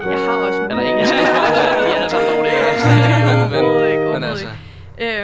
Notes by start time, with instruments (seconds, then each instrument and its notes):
0.00 tuba F#3, trombone C#4, horn A#4, trumpet F#5
0.70 tuba B3, trombone D#4, horn F#4, trumpet D#5
1.43 tuba A#3, horn B4, trumpet G#5
1.77 tuba G#3, trumpet F#5
1.94 trumpet G#5
2.09 tuba A#3, horn A#4, trumpet F5
2.80 tuba A#2, trombone D4
3.17 horn G#4
3.49 tuba D#3, trombone A#3, horn G4, trumpet D#5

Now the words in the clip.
Jeg har også nogle ikke, venner. altså, ikke at de er alle sammen dårlige, altså, men, men, Overhovedet ikke, men overhovedet altså, ikke.